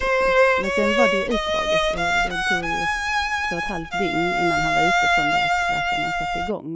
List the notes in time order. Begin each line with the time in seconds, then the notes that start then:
0.00 C5
0.63 C#5
1.30 D#5
1.96 F5
2.30 F#5
2.62 G#5
3.90 F5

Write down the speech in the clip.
Liksom. Men sen var det ju utdraget och det tog ju två och ett halvt dygn innan han var ute från det att verkarna satte igång